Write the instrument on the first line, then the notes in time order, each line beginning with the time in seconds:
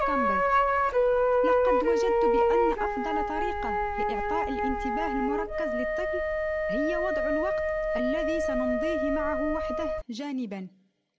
flute
0.00 C#5
0.92 B4
1.83 A#4
2.76 G#4
5.46 D#5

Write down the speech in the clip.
كامبل: لقد وجدت بأن أفضل طريقة لإعطاء الانتباه المركز للطفل هي وضع الوقت الذي سنمضيه معه وحده جانبًا.